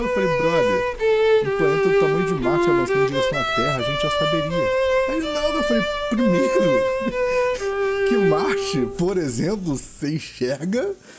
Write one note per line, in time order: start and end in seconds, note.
0.00 0.94 B4
0.99 1.44 A4
1.44 2.39 G4
2.42 2.88 F4
2.88 3.11 G4
3.12 3.32 C5
3.32 3.78 E5
3.78 4.49 D5
4.49 5.20 C5
5.22 6.17 D5
6.17 7.11 C5
7.11 7.58 B4
7.58 9.00 G4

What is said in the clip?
Eu falei, brother, um planeta do tamanho de Marte avançando em direção à Terra, a gente já saberia. Aí ele, não, eu falei, primeiro, que Marte, por exemplo, você enxerga